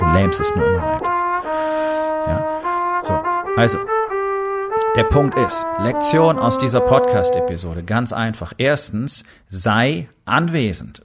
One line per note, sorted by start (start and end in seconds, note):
0.00 0.20 F4
0.21 0.38 G4
0.38 0.58 G#4
0.58 0.79 A#4
0.80 1.01 D#4
1.03 1.43 F4
1.44 2.63 D#4
2.63 3.04 F4
3.04 3.24 D#4
3.24 3.44 F4
3.45 3.86 G4
3.87 4.07 A4
4.09 4.70 G4
4.70 5.11 A4
5.11 5.31 G4
5.32 5.50 F4
5.50 5.91 E4
5.91 6.32 D4
6.32 6.72 C4
6.72 7.54 B3